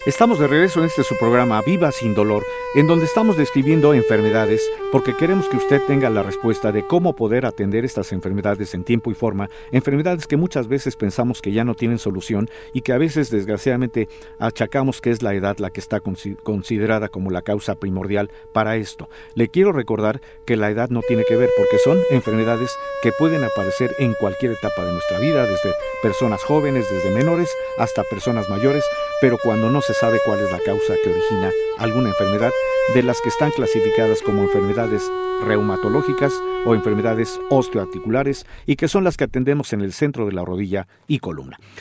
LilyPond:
\new Staff \with { instrumentName = "violin" } { \time 4/4 \tempo 4 = 50 c''2 b'4 a'4 | g'2 a'2~ | a'1~ | a'1~ |
a'4. b'4 cis''4.~ | cis''8 d''4 c''2 d''8~ | d''8 cis''4 a'4 d''8 c''8 ais'8 | a'8 g'8 fis'2. | }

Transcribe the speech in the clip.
Estamos de regreso en este su programa Viva sin dolor, en donde estamos describiendo enfermedades porque queremos que usted tenga la respuesta de cómo poder atender estas enfermedades en tiempo y forma, enfermedades que muchas veces pensamos que ya no tienen solución y que a veces desgraciadamente achacamos que es la edad la que está considerada como la causa primordial para esto. Le quiero recordar que la edad no tiene que ver porque son enfermedades que pueden aparecer en cualquier etapa de nuestra vida, desde personas jóvenes, desde menores hasta personas mayores, pero cuando no se sabe cuál es la causa que origina alguna enfermedad de las que están clasificadas como enfermedades reumatológicas o enfermedades osteoarticulares y que son las que atendemos en el centro de la rodilla y columna.